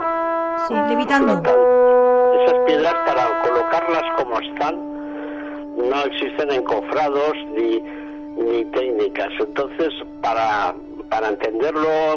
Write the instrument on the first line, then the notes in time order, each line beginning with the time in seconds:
trombone
0.00 E4
0.71 D4
1.08 C#4
1.42 B3
2.84 E4
4.25 D4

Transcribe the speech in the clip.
Sí, levitando. flotando. Esas piedras, para colocarlas como están, no existen encofrados ni, ni técnicas. Entonces, para, para entenderlo